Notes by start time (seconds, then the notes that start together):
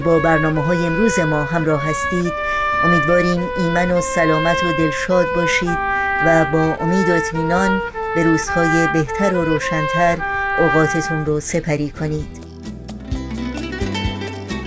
0.00 C#5
0.54 B4
1.67 C#5
2.24 D5
3.36 B4
3.95 C5
5.09 B4
5.65 G4
6.78 A4
7.33 A#4
7.93 A4
8.46 G4
9.07 A4
9.33 B4
9.60 C5
10.18 G4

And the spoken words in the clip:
با برنامه های امروز ما همراه هستید امیدواریم ایمن و سلامت و دلشاد باشید و با امید و اطمینان به روزهای بهتر و روشنتر اوقاتتون رو سپری کنید.